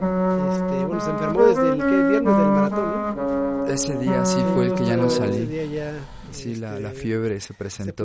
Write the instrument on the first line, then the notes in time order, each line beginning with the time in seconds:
bassoon
0.00 F#3
0.90 G#3
1.35 A#3
1.54 C4
1.77 C#4
2.24 G3
2.69 G#3
3.14 C#3
4.05 F#3
4.94 B2